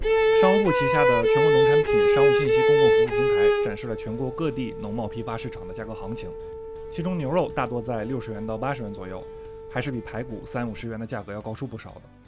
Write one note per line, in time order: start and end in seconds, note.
0.03 0.65 A4
0.65 1.23 B4
1.23 1.84 A4
1.86 2.46 G#4
2.46 3.08 A4
3.09 3.68 G#4
3.68 10.79 A4